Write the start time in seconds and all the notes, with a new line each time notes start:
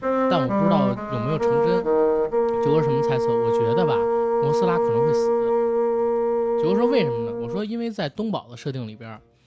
0.01 C4
0.48 G3
0.95 G#3
1.38 A#3
1.82 D#3
2.30 A#3